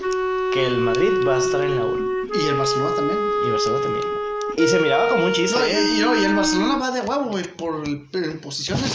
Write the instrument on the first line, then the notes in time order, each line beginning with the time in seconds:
clarinet
0.00 F#4
2.28 G#4
4.56 A#4
5.71 D#4